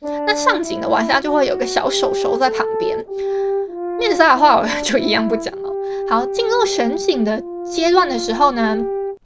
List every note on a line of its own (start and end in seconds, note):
0.02 0.61 D4
0.61 1.21 E4
1.21 1.83 F#4
1.84 2.42 G4
2.42 3.04 A4
3.06 3.67 G4
3.67 4.29 F4
4.30 4.59 E4
4.59 4.89 D4
4.89 5.49 E4
5.49 7.32 G4
7.33 8.54 F4
8.54 9.15 G4